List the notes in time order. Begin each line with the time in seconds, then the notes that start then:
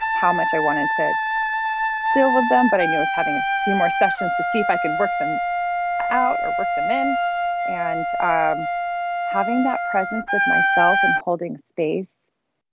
0.00 A5
2.78 G5
4.17 F5
10.27 G5